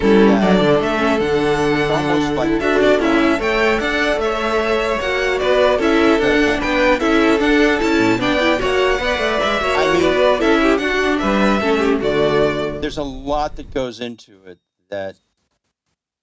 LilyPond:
<<
  \new Staff \with { instrumentName = "violin" } { \time 4/4 \tempo 4 = 150 a'4 d''4 e''4 fis''4~ | fis''2~ fis''8 e''8 d''8 e''8~ | e''8 g''4 fis''4 e''4.~ | e''8 fis''4 d''4 e''4 fis''8~ |
fis''8 g''4 e''4 fis''4 a''8~ | a''8 g''4 fis''2 e''8~ | e''8 fis''8 d''4 e''4 fis''4 | e''2 d''2 | }
  \new Staff \with { instrumentName = "violin" } { \time 4/4 e'4 a'2.~ | a'1~ | a'8 cis''4 d''4 cis''4.~ | cis''4. b'4 a'4.~ |
a'8 b'4 a'2~ a'8~ | a'8 d''4 cis''4 d''4. | cis''4 b'4 a'8 g'8 fis'4 | b'4 a'8 g'8 fis'2 | }
  \new Staff \with { instrumentName = "viola" } { \time 4/4 cis'4 d'4. cis'8 d'4~ | d'2 e'8 fis'4 e'8~ | e'8 a'2.~ a'8~ | a'8 fis'2 e'4 d'8~ |
d'4. e'4 d'4 e'8~ | e'8 d'8 e'8 fis'4 b'4. | fis'2 e'4 d'4~ | d'4 cis'4 a2 | }
  \new Staff \with { instrumentName = "cello" } { \time 4/4 g4 fis8 d8 a4 d4~ | d2~ d8 d'4 cis'8~ | cis'8 a4 d'4 a4.~ | a8 ais4 b4 cis'4 d'8~ |
d'8 b4 cis'4 d'4 cis'8~ | cis'8 b4 ais4 b8 a8 gis8 | ais4 b4 cis'4 d'4 | g4 a4 d2 | }
>>